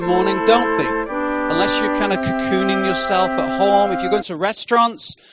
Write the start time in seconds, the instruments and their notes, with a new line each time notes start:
0.00 bassoon A3, clarinet E4, oboe A4, flute C5
1.05 bassoon B3, clarinet D4, oboe G4, flute D5
2.11 clarinet C4, bassoon C4, flute E5
3.69 flute F5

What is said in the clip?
morning, don't be. Unless you're kind of cocooning yourself at home, if you're going to restaurants